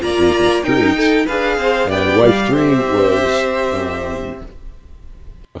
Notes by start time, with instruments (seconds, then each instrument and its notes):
0.00 cello A#3, viola F4, violin D5 A#5
0.62 cello D#4, viola D#4, violin A#4 G5
0.97 violin A4
1.25 cello D4, viola G#4, violin B4 F5
1.57 cello C4, violin C5
1.89 cello B3, viola G4, violin D5 G5
2.22 cello G3, violin F5
2.51 cello C4, violin C5 E5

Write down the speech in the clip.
disease in the streets. And wife three was um, a